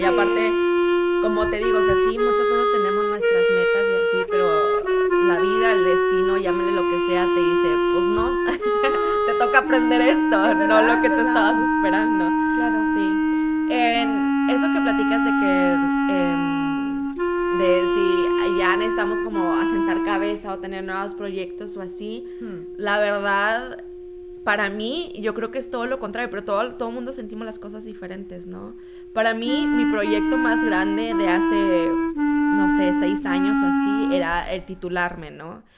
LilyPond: \new Staff \with { instrumentName = "clarinet" } { \time 4/4 \tempo 4 = 56 f'4. fis'8 gis'4 ais'4 | gis'8 fis'16 f'16 fis'4 f'2 | gis'4 dis'2.~ | dis'4 cis'2. |
f'2 e'4 f'4~ | f'1~ | f'2.~ f'8 d'8 | dis'4 e'4 d'4 cis'4 | }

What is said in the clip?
Y aparte, como te digo, o sea, sí, muchas veces tenemos nuestras metas y así, pero la vida, el destino, llámale lo que sea, te dice, pues no, te toca aprender esto, Es no lo es que te estabas esperando. Claro. Sí. En eso que platicas de que, em, de si ya necesitamos como asentar cabeza o tener nuevos proyectos o así, Hmm. la verdad, para mí, yo creo que es todo lo contrario, pero todo, todo el mundo sentimos las cosas diferentes, ¿no? Para mí, mi proyecto más grande de hace, no sé, seis años o así, era el titularme, ¿no?